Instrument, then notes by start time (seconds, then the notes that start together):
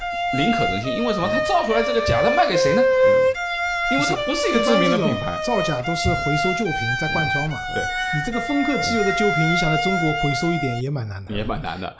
violin
0.00 F5
0.83 D#5
1.69 D5
2.51 C5
3.34 F5
4.15 D5
4.98 D#5
5.83 F5
6.64 G5
7.50 F#5
8.31 F5